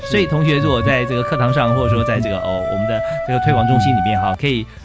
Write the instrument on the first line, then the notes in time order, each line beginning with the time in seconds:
flute
0.00 C#5
1.09 D5
2.19 E5
3.26 F#5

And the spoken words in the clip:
所以同学如果在这个课堂上，或者说在这个哦我们的这个推广中心里面哈，可以